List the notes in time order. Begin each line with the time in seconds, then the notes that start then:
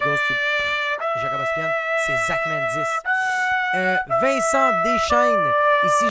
0.00 D5
1.00 E5
3.04 F#5
4.09 E5
5.08 D5